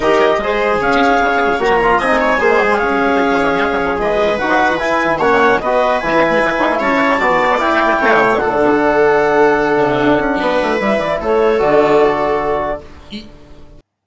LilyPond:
<<
  \new Staff \with { instrumentName = "clarinet" } { \time 4/4 \tempo 4 = 150 dis''2 f''2 | ais''4 gis''2 f''4~ | f''2 dis''4 fis''4 | gis''4 fis''4 dis''4 gis''4~ |
gis''4 a''2 g''4~ | g''4 fis''2.~ | fis''2. e''8 d''8 | cis''4 d''2. | }
  \new Staff \with { instrumentName = "viola" } { \time 4/4 ais'4 c''4 cis''2~ | cis''4 dis''8 cis''8 c''4 cis''4~ | cis''2 b'2~ | b'4 cis''4 b'2~ |
b'4 cis''4 d''2 | cis''4 a'2.~ | a'2 b'2 | a'1 | }
  \new Staff \with { instrumentName = "trombone" } { \time 4/4 g'4 gis'2. | fis'8 f'8 dis'4 gis'2~ | gis'2. fis'4 | e'4 cis'4 fis'4 e'4~ |
e'2 fis'4 e'4~ | e'4 d'2.~ | d'2. e'4~ | e'4 fis'2. | }
  \new Staff \with { instrumentName = "bassoon" } { \time 4/4 dis'4 gis4 cis'4 cis4 | ais4 c'4 ais8 gis8 cis'4~ | cis'2 gis4 dis'4 | e'4 ais4 b4 e4 |
e'8 dis'8 cis'4 b4 e'4 | a4 d2.~ | d4 d'8 cis'8 b8 a8 g8 e8 | a4 d2. | }
>>